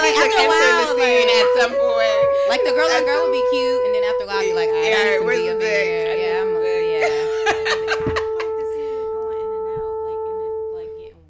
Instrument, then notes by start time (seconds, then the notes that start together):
horn
0.00 A4
0.86 B4
1.70 C#5
2.55 B4
4.30 A4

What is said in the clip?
Like He needs after a to while, enter the scene like, at some point. like the girl on At girl some- would be cute, and then after a while, I'd be like, all right, Yeah, I need some where's D the up in dick? here. I Yeah, I'm, dick. yeah. I don't like to see it going in and out, like and it's like getting